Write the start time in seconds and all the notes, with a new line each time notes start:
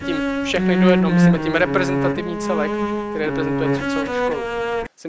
0.00 C#4
0.56 F#3
1.08 F3
1.36 D#3
1.63 C#3
2.15 G#3
3.26 C#3
3.80 C#4
4.06 B3
4.31 A#3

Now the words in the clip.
tím všechny do jednoho, myslíme tím reprezentativní celek, který reprezentuje celou školu. Si